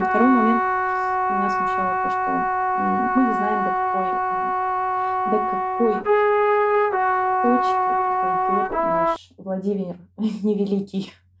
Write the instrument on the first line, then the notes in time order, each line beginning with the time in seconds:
trombone
0.00 F#4
6.05 G#4
6.92 F#4
8.72 E4